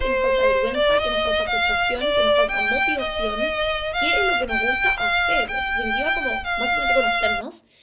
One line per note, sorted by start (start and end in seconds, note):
0.00 0.74 C5
0.74 0.98 D5
0.98 1.47 D#5
1.47 1.96 F5
2.00 2.48 D5
2.48 2.98 G5
2.98 3.93 D#5
3.93 4.42 F5
4.48 4.97 G5
4.97 5.46 F5
5.48 6.44 G5
6.44 7.41 F5